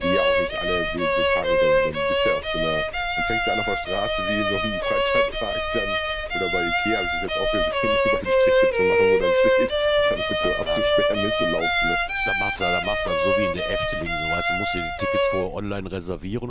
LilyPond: \new Staff \with { instrumentName = "violin" } { \time 4/4 \tempo 4 = 124 cis''4 dis''4 cis''4 c''4 | cis''4 dis''4 f''2 | dis''2 cis''4 dis''4~ | dis''4 f''2 dis''4 |
cis''4 c''4 ais'4 c''4 | d''4 dis''4 d''4 dis''4 | f''4 g''4 f''8 dis''8 cis''4 | dis''4 f''2 cis''4 | }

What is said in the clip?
die ja auch nicht alle wie so parken. Dann, dann bist du ja auf so einer, dann fängst du an auf der Straße wie in so einem Freizeitpark dann oder bei Ikea habe ich das jetzt auch gesehen, über die Striche zu machen, wo dann stehst und dann Ich mit so grad abzusperren, hinzulaufen. Ne? Da machst du, da machst du das so wie in der Efteling, so weißt du, musst dir die Tickets vorher online reservieren